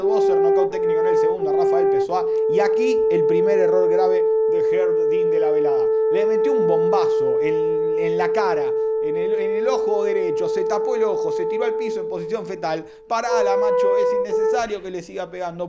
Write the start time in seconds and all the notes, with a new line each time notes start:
0.00 G4
0.70 A4
1.38 G4
2.09 A4
13.27 B4
14.29 A4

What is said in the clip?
Bosser, knockout técnico en el segundo a Rafael Pessoa. Y aquí el primer error grave de Herb Dean de la velada. Le metió un bombazo en, la cara, en el, en el, ojo derecho, se tapó el ojo, se tiró al piso en posición fetal. Parala, macho, es innecesario que le siga pegando.